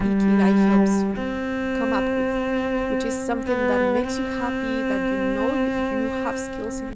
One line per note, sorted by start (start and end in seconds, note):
0.00 1.15 G3
1.16 3.46 C4
3.46 4.04 B3
4.04 6.92 C4